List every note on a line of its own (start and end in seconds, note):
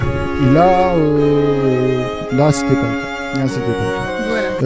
0.00 1.15 C#4
0.00 1.13 F4
0.00 3.46 G#4
0.00 1.12 C#5
1.17 2.34 C4
1.17 2.29 D#4
1.17 2.29 D#5
2.29 4.02 C#4
2.29 3.47 C#4
2.29 3.44 F5
3.45 4.61 F#3
3.45 4.06 A#4
3.45 4.61 F#5
4.02 4.59 D#4
4.02 4.61 C5